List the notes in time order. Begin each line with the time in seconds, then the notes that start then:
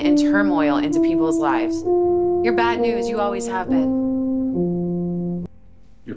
0.00 D4
0.91 E4
1.85 F4
2.75 A#3
3.68 C4
4.53 F3